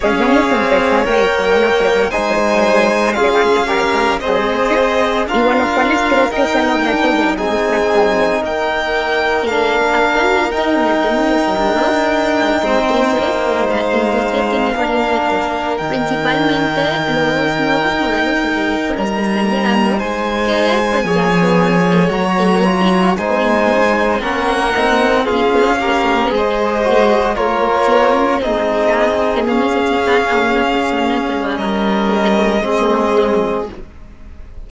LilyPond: <<
  \new Staff \with { instrumentName = "violin" } { \time 4/4 \tempo 4 = 57 f''4 g''4 gis''4 f''4 | dis''4 f''4 g''4 gis''4 | g''4 f''4 g''2~ | g''4 f''2 g''4~ |
g''2 ais''4 gis''4~ | gis''4 ais''4 gis''4 fis''4 | f''4 dis''4 cis''4 dis''4 | f''2 dis''2 | }
  \new Staff \with { instrumentName = "violin" } { \time 4/4 cis''2 c''4 gis'8 ais'8 | c''4 ais'2 gis'4 | ais'1 | c''2 ais'2~ |
ais'2. c''4 | cis''2 c''4 ais'4 | gis'8 ais'8 c''4 ais'4 gis'4~ | gis'2 ais'4 gis'4 | }
  \new Staff \with { instrumentName = "trombone" } { \time 4/4 gis'4 ais'4 dis'4 f'8 g'8 | gis'4 f'4 dis'8 d'8 dis'4~ | dis'4 d'4 dis'2~ | dis'2 d'4 dis'4~ |
dis'1 | gis'4 fis'8 f'8 dis'4 cis'8 dis'8 | f'8 g'8 gis'8 fis'8 f'4 dis'4 | cis'2. c'4 | }
  \new Staff \with { instrumentName = "cello" } { \time 4/4 cis'8 c'8 ais4 gis4 cis'4 | c'4 d'4 dis'4 c'4 | ais2 dis'4 d'4 | c'8 ais8 gis4 ais4 dis4~ |
dis4 dis'4 g4 gis4 | f4 fis4 gis4 ais8 c'8 | cis'4 gis4 ais4 c'4 | cis'2 g4 gis4 | }
>>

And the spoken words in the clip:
Pues vamos a empezar eh, con una pregunta, pues algo relevante para toda nuestra audiencia. Y bueno, ¿cuáles crees que sean los retos de la industria actualmente? Eh, actualmente en el tema de seguros automotrices, pues la industria tiene varios retos, principalmente los nuevos modelos de vehículos que están llegando, que pues ya son eh, eléctricos o incluso ya hay algunos vehículos que son de eh, conducción de manera que no necesitan a una persona que lo haga, es de conducción autónoma.